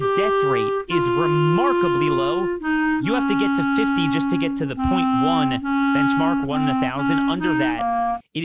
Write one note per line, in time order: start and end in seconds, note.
0.00 0.85 G4
0.88 2.60 F4
2.60 3.01 D#4
3.01 4.74 C#4
4.75 5.61 C4
5.61 6.47 C#4
6.47 6.91 C4
6.94 7.37 C#4
7.37 7.75 D#4
7.75 8.18 A#3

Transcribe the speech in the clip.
death rate is remarkably low. You have to get to 50 just to get to the 0.1 benchmark, one in a thousand. Under that, it